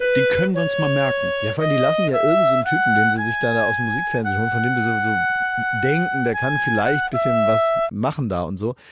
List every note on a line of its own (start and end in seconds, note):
0.00 0.50 B4
0.54 1.58 C#5
1.58 2.11 D#5
2.11 2.64 E5
2.64 3.17 F#5
3.17 4.22 G#5
4.23 6.32 F#5
6.32 6.83 G#5
6.83 7.09 F#5
7.12 7.89 E5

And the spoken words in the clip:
den können wir uns mal merken. Ja, vor allem, die lassen ja irgendeinen so Typen, den sie sich da, da aus dem Musikfernsehen holen, von dem wir so, so denken, der kann vielleicht bisschen was machen da und so.